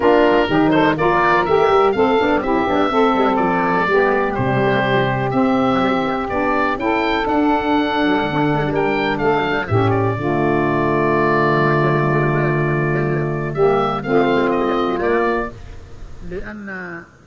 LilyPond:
<<
  \new Staff \with { instrumentName = "oboe" } { \time 4/4 \tempo 4 = 124 ais'4. c''8 d''4 e''4 | f''4 e''2 d''4~ | d''4 c''2 e''4~ | e''4 d''4 g''4 fis''4~ |
fis''2 g''4 f''4 | e''8 d''2.~ d''8~ | d''1 | e''4 f''4 dis''4 d''4 | }
  \new Staff \with { instrumentName = "saxophone" } { \time 4/4 f'4 g'8 a'8 ais'2 | a'4 g'4 a'2 | g'1~ | g'2 a'2~ |
a'2 ais'4 a'4 | g'4 f'2.~ | f'1 | g'4 f'2. | }
  \new Staff \with { instrumentName = "saxophone" } { \time 4/4 d'4 dis'4 f'4 g'4 | c'8 d'8 e'8 d'8 c'2 | b4 g2 c'4~ | c'4 d'4 e'4 d'4~ |
d'1 | cis'4 a2.~ | a1 | ais4 c'2 ais4 | }
  \new Staff \with { instrumentName = "tuba" } { \time 4/4 ais4 dis4 ais4 a8 g8 | a8 b8 c'8 b8 a8 g8 f4 | g4 c2 c'4~ | c'4 b4 cis'4 d'4~ |
d'4 d4 g4 a4 | a,4 d2.~ | d1 | g4 a2 ais4 | }
>>